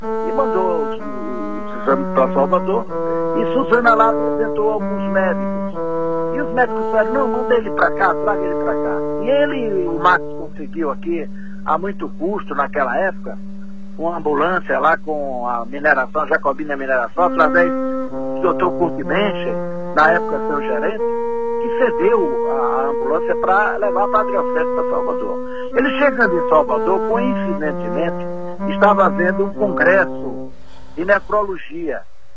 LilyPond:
\new Staff \with { instrumentName = "bassoon" } { \time 4/4 \tempo 4 = 63 a4 gis4 fis4 e4 | d4 g4 e4 a4 | d2. g4~ | g1~ |
g2 c'4 c4 | f4 a4 ais2~ | ais4 b2 c'8 b8 | a8 g8 f4 g4 c4 | }